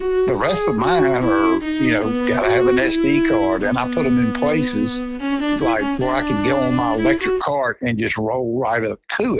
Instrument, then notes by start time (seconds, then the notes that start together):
viola
0.00 F#4
0.41 G#4
0.79 F#4
1.22 E4
1.60 D#4
2.01 B3
2.41 F#4
2.80 E4
3.61 B3
5.19 C#4
5.40 D4
5.60 E4
5.78 C#4
6.01 D4
6.98 E4
7.20 F#4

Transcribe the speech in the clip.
the rest of mine are, you know, got to have an SD card, and I put them in places like where I can go on my electric cart and just roll right up to